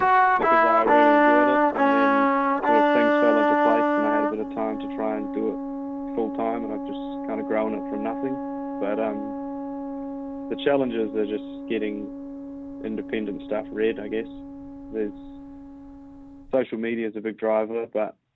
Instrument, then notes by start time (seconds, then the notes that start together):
trombone
0.00 F#4
0.43 E4
0.87 D4
1.75 C#4
2.63 D4
4.33 C#4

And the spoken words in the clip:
because I really enjoyed it, and then sort of things fell into place, and I had a bit of time to try and do it full time, and I've just kind of grown it from nothing. But um, the challenges are just getting independent stuff read. I guess there's social media is a big driver, but